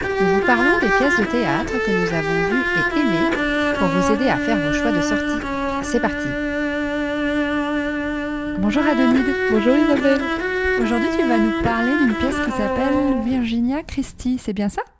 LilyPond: \new Staff \with { instrumentName = "cello" } { \time 4/4 \tempo 4 = 144 g'4 f'4 g'8 f'8 e'4 | a'4 g'4 f'4 e'4 | d'4 cis'4 d'2~ | d'4 cis'4 d'2~ |
d'1~ | d'4 e'4 fis'4 e'4 | d'8 e'8 fis'4 e'2 | f'4 e'8 d'8 c'2 | }